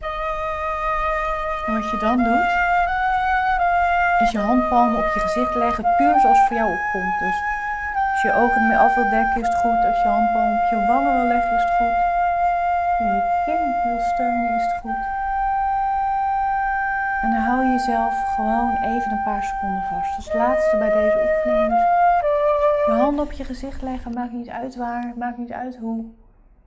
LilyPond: \new Staff \with { instrumentName = "flute" } { \time 4/4 \tempo 4 = 83 dis''2. f''4 | fis''4 f''4 dis''2 | f''8 g''8 gis''2 g''4~ | g''4 f''2.~ |
f''1~ | f''8 g''2.~ g''8~ | g''1 | dis''2 f''8. d''4~ d''16 | }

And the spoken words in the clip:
En wat je dan doet, is je handpalmen op je gezicht leggen, puur zoals het voor jou opkomt. Dus als je je ogen ermee af wil dekken, is het goed. Als je handpalm op je wangen wil leggen, is het goed. Als je je kin wil steunen, is het goed. En dan hou je jezelf gewoon even een paar seconden vast. Het laatste bij deze oefening. Dus je handen op je gezicht leggen, maakt niet uit waar, maakt niet uit hoe.